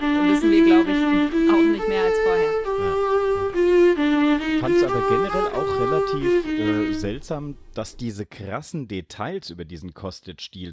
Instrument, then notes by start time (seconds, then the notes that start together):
viola
0.00 D4
0.41 E4
0.85 D4
1.32 E4
1.78 A4
2.64 G4
3.54 F4
3.96 D4
4.39 D#4
4.66 F4
4.87 G4
5.29 G#4
5.55 G4
6.21 F4
6.44 D#4